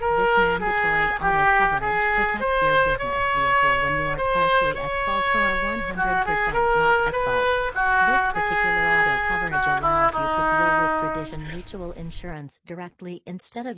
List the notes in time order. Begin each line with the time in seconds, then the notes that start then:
0.00 A#4
0.60 G#4
1.21 G4
1.80 G#4
2.40 C5
2.98 C#5
4.17 C5
4.74 C#5
5.96 F#4
6.25 G#4
6.53 A#4
7.12 B4
7.74 F#4
8.33 G#4
9.50 F#4
9.82 E4
10.12 D#4